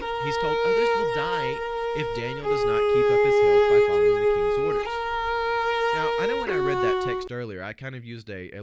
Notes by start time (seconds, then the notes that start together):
0.00 A#4
2.42 G#4
4.85 A#4
6.48 F#4